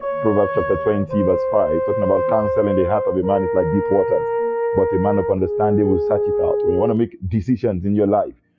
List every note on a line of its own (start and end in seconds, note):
0.00 1.07 C#5
1.09 3.22 C5
3.22 5.37 A#4
5.37 6.97 G#4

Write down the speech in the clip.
Proverbs chapter 20, verse 5, talking about counsel in the heart of a man is like deep waters, but a man of understanding will search it out. When you want to make decisions in your life,